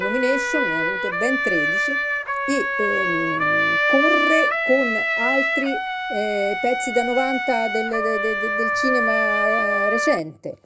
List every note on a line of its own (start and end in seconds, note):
0.00 1.11 B4
1.11 2.24 D5
2.26 3.40 C#5
3.40 4.50 D5
4.50 5.63 E5
5.65 7.91 F#5
7.92 10.18 D5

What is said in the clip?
nomination, ne ha avute ben 13 e ehm, corre con altri eh, pezzi da 90 del, de, de, del cinema eh, recente,